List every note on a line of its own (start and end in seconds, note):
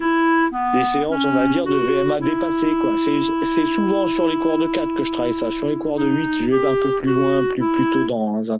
0.00 0.51 E4
0.51 1.05 B3
1.08 1.62 C#4
1.62 2.16 F#4
2.18 5.95 E4
5.95 6.48 D#4
6.48 7.02 G4
7.03 7.57 F#4
7.57 8.10 E4